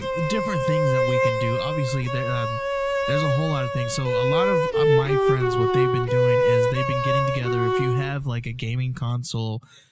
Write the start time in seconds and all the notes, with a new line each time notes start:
0.00 C5
2.05 C#5
4.05 B4
4.72 A4
5.07 G4
5.40 F#4
6.07 B4
6.73 C#5
7.43 F#4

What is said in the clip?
different things that we can do. Obviously, there, um, there's a whole lot of things. So, a lot of uh, my friends, what they've been doing is they've been getting together. If you have like a gaming console,